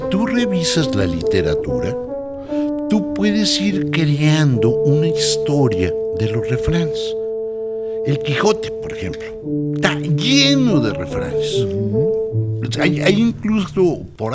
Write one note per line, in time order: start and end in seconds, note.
0.00 0.39 C4
0.39 0.80 B3
0.80 1.21 C4
1.22 1.63 A3
1.67 2.06 B3
2.06 2.47 C#4
2.48 3.69 D4
3.69 4.51 D3
4.53 9.42 A3
9.42 10.66 D3
10.70 10.89 D4
10.89 11.09 C#4
11.10 11.30 B3
11.30 11.50 A3
11.50 11.91 G3
11.91 12.32 A3
12.32 12.73 A2
12.75 13.16 D3